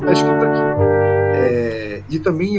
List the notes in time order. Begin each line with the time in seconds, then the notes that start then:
0.00 D3 A3 D4 F#4
0.75 G2 A#3 G4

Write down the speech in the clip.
está escrito aqui. É, e também